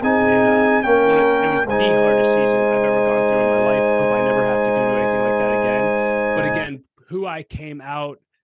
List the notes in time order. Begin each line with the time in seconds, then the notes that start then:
0.00 C4 D#4 G#4 G#5
0.82 A#3 C#4 A#4 G5
1.65 G#3 D#4 C5 G#5